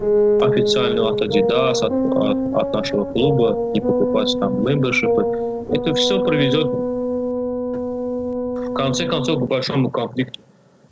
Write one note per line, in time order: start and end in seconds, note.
0.00 1.26 G#3
1.29 1.89 A#3
1.89 2.51 C4
2.51 3.14 C#4
3.18 3.81 A#3
3.81 5.02 B3
5.02 5.66 A#3
5.69 9.47 B3